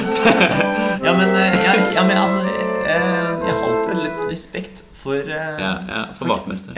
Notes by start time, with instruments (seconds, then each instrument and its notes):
0.00 bassoon A3, horn C4, saxophone A4, trumpet F#5
0.49 bassoon G3, horn D4, saxophone B4, trumpet G5
0.97 horn C4, bassoon C4, saxophone G4, trumpet E5
1.22 bassoon A#3
1.47 bassoon A3, saxophone A4, trumpet F5
1.69 horn D4, saxophone B4
1.92 horn E4, saxophone C5, trumpet E5
2.19 bassoon G3
2.42 bassoon F#3, horn A3, trumpet D5
2.90 bassoon G#3, horn E4, saxophone B4
3.40 bassoon A3, trumpet C5
3.62 saxophone A4
3.86 bassoon E3, trumpet B4
4.13 saxophone G#4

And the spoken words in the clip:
ja men, eh, ja, men altså eh, Jeg har alltid litt respekt for eh, Ja, ja, for vaktmester.